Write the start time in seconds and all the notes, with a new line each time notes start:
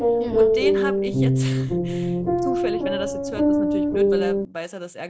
0.00 A#3
0.32 A3
0.60 G3
1.13 C3
1.69 F3
2.26 F4
2.80 C#4
3.36 D4
3.92 G3